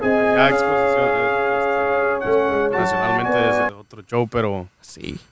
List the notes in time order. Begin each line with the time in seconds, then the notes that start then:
0.00 C4 G#4 D#5 G#5
0.49 C#4 C#5 F5
2.20 A3 C#4 F#5
2.48 G#3
2.71 F#3 F#4 A5
3.22 B3 D5 G#5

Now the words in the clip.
Pues ya exposición, eh, este, exponerte nacionalmente es otro show, pero Sí.